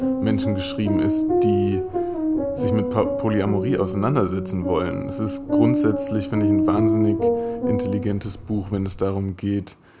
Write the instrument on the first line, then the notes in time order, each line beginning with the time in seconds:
tuba
0.00 C4
0.41 C#4
0.85 D#4
1.29 F4
1.71 F#4
1.94 F4
2.13 D#4
2.36 C#4
2.57 B3
3.02 C#4
3.44 F#3
4.61 C#4
5.49 D4
5.90 C#4
6.32 D#4
6.76 E4
7.19 A#3
7.61 B3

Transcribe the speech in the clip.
Menschen geschrieben ist, die sich mit Polyamorie auseinandersetzen wollen. Es ist grundsätzlich, finde ich, ein wahnsinnig intelligentes Buch, wenn es darum geht,